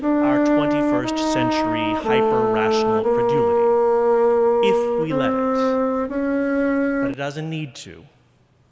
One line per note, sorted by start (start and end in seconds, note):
0.00 1.02 D4
1.02 2.03 D#4
2.03 3.02 A3
3.02 5.06 A#3
5.09 6.08 C4
6.08 7.10 C#4